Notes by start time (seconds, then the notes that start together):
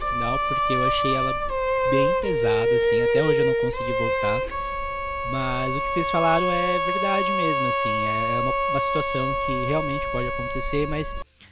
0.00 D5
1.49 C5
2.23 A#4
3.73 C5
4.50 C#5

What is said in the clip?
final porque eu achei ela bem pesada, assim. Até hoje eu não consegui voltar. Mas o que vocês falaram é verdade mesmo, assim. É é uma, uma situação que realmente pode acontecer, mas